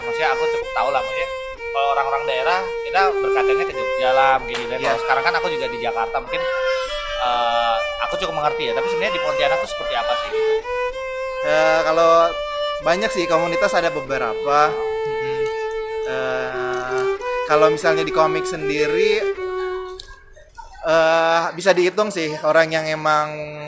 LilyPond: \new Staff \with { instrumentName = "violin" } { \time 4/4 \tempo 4 = 96 ais'4 c''4. ais'4.~ | ais'8. gis'16 g'4 c''4 ais'4~ | ais'2 c''4 d''4~ | d''4. ais'4 c''4 d''8~ |
d''8 a'8 b'8 c''2 d''8~ | d''8 c''2 a'4.~ | a'2~ a'8 fis'8 g'8 b'8 | a'8 g'8 fis'8. g'16 a'8. g'16 fis'4 | }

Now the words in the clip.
Maksudnya aku cukup tahu lah maksudnya kalau orang-orang daerah kita berkacanya ke Jogja lah mungkin gitu ya. Kalau Iya. sekarang kan aku juga di Jakarta mungkin eh, aku cukup mengerti ya. Tapi sebenarnya di Pontianak tuh seperti apa sih gitu? Eh, kalau banyak sih komunitas ada beberapa. Mm-mm. Eh, kalau misalnya di komik sendiri eh bisa dihitung sih orang yang emang